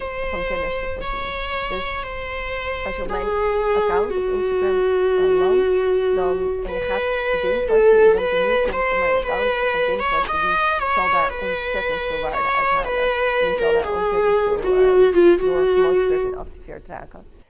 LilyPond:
\new Staff \with { instrumentName = "viola" } { \time 4/4 \tempo 4 = 117 c''2 cis''2 | c''2 gis'2 | fis'1~ | fis'4 b'2 a'4 |
b'4 c''4 b'4. cis''8 | dis''4 cis''4 b'2 | cis''4 b'4. ais'8 gis'4~ | gis'8 fis'4 f'8 fis'2 | }